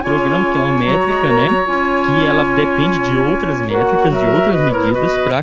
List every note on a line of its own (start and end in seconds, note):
0.00 0.85 C#3
0.00 0.83 F4
0.00 4.11 C#5
0.00 0.82 G#5
0.83 1.06 F#3
0.83 1.65 F#4
0.83 1.66 A#5
1.07 1.26 G#3
1.26 1.45 A#3
1.45 1.65 F#3
1.65 3.68 C#4
1.65 3.69 F4
1.65 3.70 G#5
3.68 4.09 A#3
3.68 4.72 F#4
3.68 4.12 F#5
4.09 4.50 F#3
4.09 4.52 A#4
4.09 4.52 E5
4.52 5.31 B3
4.52 4.72 B4
4.52 4.69 D#5
4.69 4.91 E4
4.69 4.92 A#4
4.69 4.90 C#5
4.91 5.31 F#4
4.91 5.31 B4
4.91 5.31 D#5